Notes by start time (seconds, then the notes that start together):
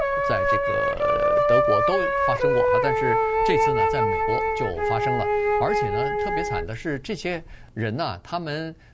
0.00 C#5
0.98 D5
1.90 C#5
2.39 B4
2.82 A4
4.76 G#4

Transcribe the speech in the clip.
在这个德国都发生过哈。但是这次呢，在美国就发生了，而且呢，特别惨的是这些人呢，他们